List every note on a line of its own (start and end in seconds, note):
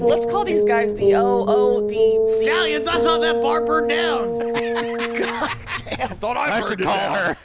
0.00 0.47 A#3
0.47 0.96 G#3
1.00 1.45 G3
1.45 1.94 G#3
1.94 2.91 A3
2.92 5.36 A#3